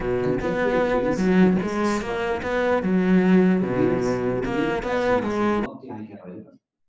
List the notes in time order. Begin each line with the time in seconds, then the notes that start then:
0.00 B2
0.40 B3
1.17 F#3
1.62 G#3
2.01 A#3
2.42 B3
2.83 F#3
3.62 B2
4.45 A#3
4.82 B3
5.23 G#3